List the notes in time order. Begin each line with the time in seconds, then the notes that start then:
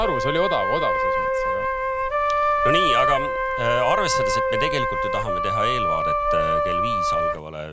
0.02 C5
2.10 D5
3.14 C5
5.25 D5